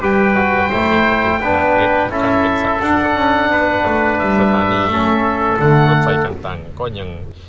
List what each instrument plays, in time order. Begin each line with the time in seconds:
0.00 double bass G3, trombone G4, trumpet B4, oboe G5
0.35 trombone F#4
0.69 double bass A3, trombone E4, trumpet C5
1.39 double bass B3, trombone D4, trumpet B4
2.09 double bass C#4, trombone E4, trumpet A4, oboe E5
2.80 double bass D4, trombone D4, oboe F#5
3.15 double bass C#4
3.49 double bass B3, trumpet B4
3.85 double bass A3
4.18 double bass G3, oboe E5
4.87 double bass A3, trombone C#4, trumpet A4
5.59 double bass D3, trombone A3, oboe F#5